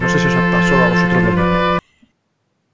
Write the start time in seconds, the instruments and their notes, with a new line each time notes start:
0.00 cello F3 F4, oboe A4, flute C5
1.35 oboe B4, flute D5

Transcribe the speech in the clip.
No sé si os pasó a vosotros lo mismo.